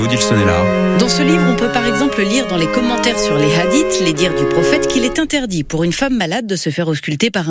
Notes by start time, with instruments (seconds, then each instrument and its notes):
0.00 cello G#3, viola G#4, violin C5 D#5
0.54 cello F#3
1.04 cello F3, violin C#5 F5
1.56 cello C#3, violin F#5
2.07 cello G#3, violin D#5
2.56 viola D#4, violin C5
2.85 violin A#4
3.10 viola G#4, violin C5
3.61 viola F#4
4.14 cello C#3, viola F4, violin G#4 C#5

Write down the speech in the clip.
Odile Sonnellard. Dans ce livre, on peut par exemple lire dans les commentaires sur les hadiths, les dires du prophète, qu'il est interdit pour une femme malade de se faire ausculter par